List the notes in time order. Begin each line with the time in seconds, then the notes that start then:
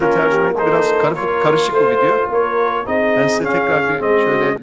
0.00 A#3 C#4 F4 A#4
0.29 G4
0.58 D#4 A4 C5
1.12 F4 A#4 C#5
1.69 A3 C5
2.27 A#3 A#4 C#5
2.85 C4 D#4 G#4 D#5
3.42 C#4 F5
3.98 G#3 C4 D#5
4.25 F#4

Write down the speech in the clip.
da tercüme edip biraz karışık, karışık bu video. Ben size tekrar bir şöyle